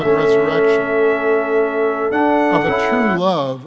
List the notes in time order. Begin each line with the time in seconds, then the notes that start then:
0.00 A3 C#4 A4 E5
2.10 D4 F#5
2.67 C#4 E4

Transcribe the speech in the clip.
and resurrection of a true love